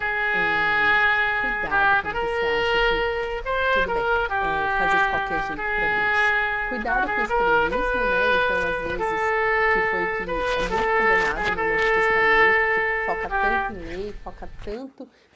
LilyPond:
\new Staff \with { instrumentName = "oboe" } { \time 4/4 \tempo 4 = 140 gis'1 | g'8. gis'16 ais'2. | c''4 ais'4 g'2~ | g'4 gis'2. |
fis'8 gis'8 ais'4 b'2~ | b'4 a'2. | b'4 a'4. gis'8 a'4~ | a'2. g'4 | }